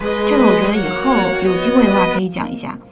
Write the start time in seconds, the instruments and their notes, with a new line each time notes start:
0.00 cello G#3, viola G#4, violin B4 D#5
0.71 cello A#3, viola F#4, violin C#5 F#5
1.46 cello B3, violin D#5
1.85 violin B4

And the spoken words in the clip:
这个我觉得以后有机会的话可以讲一下。